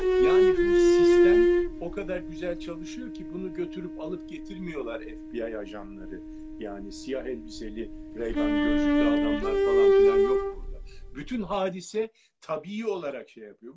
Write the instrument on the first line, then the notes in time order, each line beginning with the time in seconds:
viola
0.00 F#4
0.55 F4
1.66 D#4
8.34 D4
9.41 G4